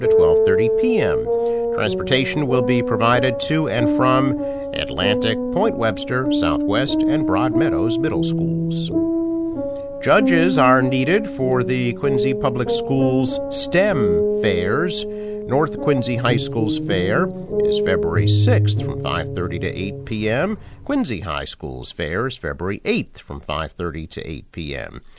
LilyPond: \new Staff \with { instrumentName = "tuba" } { \time 4/4 \tempo 4 = 96 a2 ais4 fis4 | b4 cis'4 d'4 cis'4 | b4 cis'4 d'4 dis'4 | e'4 e4~ e16 e'4 cis'8.~ |
cis'16 c'4 cis'4 fis4 gis8.~ | gis16 ais8 c'8 cis'4 gis4.~ gis16~ | gis4~ gis16 cis'8. cis8 dis8 f8 fis8 | gis4 gis,4 cis2 | }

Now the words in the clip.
to 12:30 p.m. Transportation will be provided to and from Atlantic, Point Webster, Southwest, and Broad Meadows middle schools. Judges are needed for the Quincy Public Schools STEM fairs. North Quincy High School's fair is February 6th from 5:30 to 8 p.m. Quincy High School's fair is February 8th from 5:30 to 8 p.m.